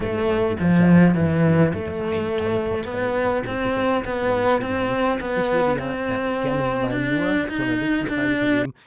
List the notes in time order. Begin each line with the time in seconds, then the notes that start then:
0.00 A3
0.59 F3
1.15 E3
1.73 A3
2.84 B3
3.46 C4
4.04 B3
4.61 C4
5.20 B3
5.78 C4
6.90 D4
7.48 D#4
8.08 D4